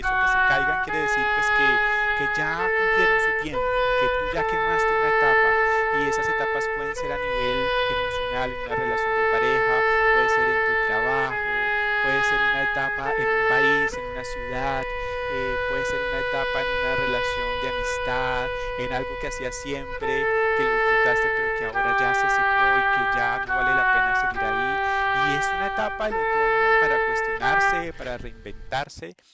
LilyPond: \new Staff \with { instrumentName = "oboe" } { \time 4/4 \tempo 4 = 69 fis'4 gis'2 a'4 | b'4 a'2. | b'2 a'2~ | a'4 gis'2 a'4 |
b'1~ | b'2. a'4~ | a'4 g'2 fis'4 | g'2 a'4. g'8 | }